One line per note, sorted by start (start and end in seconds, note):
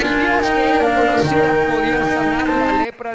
0.00 0.41 D4
0.00 0.41 F4
0.00 2.45 A#4
0.00 0.43 G#5
0.41 0.78 D#4
0.41 0.82 D#4
0.41 0.82 G5
0.78 1.19 A#3
0.78 1.23 D4
0.78 1.23 F5
1.22 2.03 D#3
1.22 2.85 D#4
1.22 2.46 G5
2.06 2.46 D#4
2.45 2.85 C4
2.45 2.85 C5
2.45 2.85 A5